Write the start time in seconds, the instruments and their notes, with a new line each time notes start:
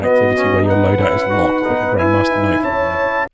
0.00 tuba B3, trombone B3, horn F#4, trumpet D#5
0.35 trombone C#4
0.63 trombone D#4, horn B4, trumpet F#5
0.99 tuba C#4, trombone E4
1.29 tuba D#4, trombone F#4
1.64 tuba B3, trombone D#4
1.97 trombone E4, tuba E4, trumpet G#5
2.29 tuba D#4
2.62 tuba C#4, horn C#5, trumpet A5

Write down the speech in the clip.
activity where your loadout is locked, like a Grandmaster Nightfall or whatever.